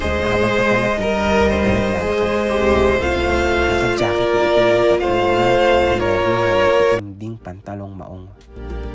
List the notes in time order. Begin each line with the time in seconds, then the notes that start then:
0.00 G#3 G#4 C5 D#5
0.98 G3 A#4
1.49 C5
1.99 G#3 G#4
2.49 G4
2.99 A3 F4 F5
3.97 A#3 A#4 D5
4.99 A3 C5 F5
5.97 A#3 A#4 C#5